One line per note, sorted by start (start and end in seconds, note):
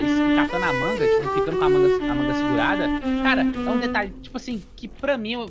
0.00 0.49 D4
0.49 0.97 B4
0.97 1.23 A4
1.23 1.49 G4
1.51 2.00 F#4
2.00 3.01 D4
3.01 3.52 C4
3.54 4.05 B3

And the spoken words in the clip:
e, e catando a manga, tipo, ficando com a manga, a manga segurada, cara, é um detalhe, tipo assim, que pra mim